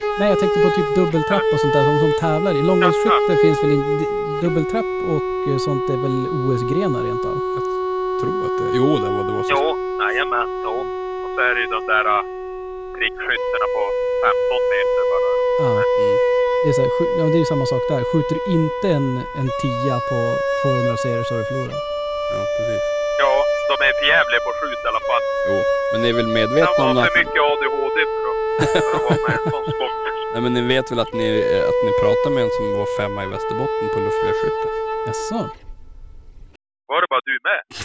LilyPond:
\new Staff \with { instrumentName = "violin" } { \time 4/4 \tempo 4 = 54 gis'4 a'4 gis'2 | fis'1~ | fis'1 | b'1~ |
b'4. cis''2 d''8~ | d''2~ d''8 cis''4 d''8~ | d''8 a'2.~ a'8 | b'2 a'2 | }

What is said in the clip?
Nej, jag tänkte på typ dubbeltrapp och sånt där som, som tävlar i. Långhållsskytte finns väl in, dubbeltrapp och eh, sånt är väl OS-grenar rent av. jag. Tror att det, jo det var, det var så. Jo, jajamän, jo. Och så är det ju de där uh, prickskytterna på 15 meter bara. eller vad är. Mm. Det är, så här, ja, det är ju samma sak där. Skjuter du inte en, en tia på 200 serier så har du förlorat. Ja, precis. De är för jävliga på att skjuta i alla fall. Jo, men ni är väl De medvetna om har att... för mycket ADHD för att, för att vara med i en sån sport. Nej, men ni vet väl att ni, att ni pratar med en som var femma i Västerbotten på luftgevärsskytte? Jaså? Var det bara du med?